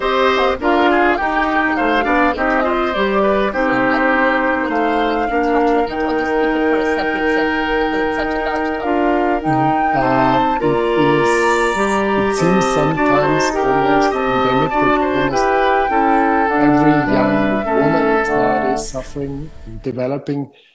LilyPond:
<<
  \new Staff \with { instrumentName = "flute" } { \time 4/4 \tempo 4 = 102 dis''4 f''4 g''4 f''4 | dis''4 d''4 c''2 | f''2 g''2~ | g''2. f''4 |
g''4 a''4 ais''2~ | ais''4 a''2 g''4 | a''2 g''2 | fis''4 e''2 fis''4 | }
  \new Staff \with { instrumentName = "oboe" } { \time 4/4 c''4 ais'8 gis'8 g'4 c''8 d''8 | g'8 c''4 b'8 g'2 | c''4 ais'2.~ | ais'1~ |
ais'4 c''4 d''2~ | d''4 dis''4 d''8 c''8 ais'4 | dis''4 d''8 c''8 b'4 a'4~ | a'4 b'4 a'2 | }
  \new Staff \with { instrumentName = "clarinet" } { \time 4/4 g'4 f'4 dis'4. d'8 | dis'8 f'8 g'4 dis'2~ | dis'4 d'4 dis'2~ | dis'2. f'4 |
dis'2 f'2 | g'2 fis'4 g'4~ | g'4 fis'4 g'4 e'4 | d'2 cis'4 a4 | }
  \new Staff \with { instrumentName = "bassoon" } { \time 4/4 c'4 d'4 dis'4 a8 b8 | c'4 g4 c'2 | a4 ais4 dis2~ | dis2 dis'4 d'4 |
dis'4 c'4 ais2 | g4 c'4 d'8 dis'4 d'8 | c'4 d'4 e'4 cis'4 | d'4 g4 a4 d4 | }
>>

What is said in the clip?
hormones, polycystic ovaries, HRT. So mm-hmm. I don't know if you want to quickly touch on it or just keep it for a separate session because it's such a large topic. Mm-hmm. Uh, it is. It seems sometimes almost endemic that almost every young woman is nowadays suffering and developing